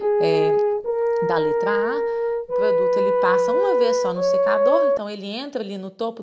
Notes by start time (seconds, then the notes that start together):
0.00 G#4
0.84 A#4
2.48 B4
4.15 C#5